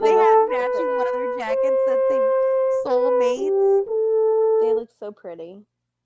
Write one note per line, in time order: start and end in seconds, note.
0.00 0.48 A4
0.48 1.44 B4
1.47 2.87 C5
2.87 3.36 B4
3.37 3.85 G4
3.86 4.83 A4